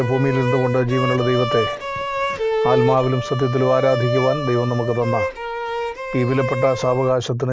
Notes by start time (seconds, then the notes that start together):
0.00 B4
0.89 C#5
1.17 D5
1.80 C#5
2.38 A4
2.98 D5
5.01 C5
5.35 A#4
5.95 C5